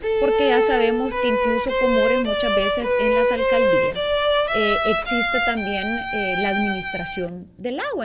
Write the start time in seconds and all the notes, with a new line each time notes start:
0.02 A4
1.10 B4
1.68 C5
2.24 D5
2.83 B4
3.36 C5
3.95 D5
4.47 E5
5.05 F5
5.56 G5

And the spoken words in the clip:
porque ya sabemos que incluso Comures muchas veces en las alcaldías eh, existe también la administración del agua.